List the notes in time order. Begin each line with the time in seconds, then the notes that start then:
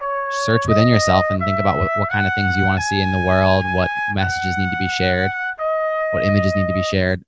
0.00 C#5
0.68 D#5
1.40 E5
2.09 F#5
2.76 G#5
4.18 F#5
5.58 D#5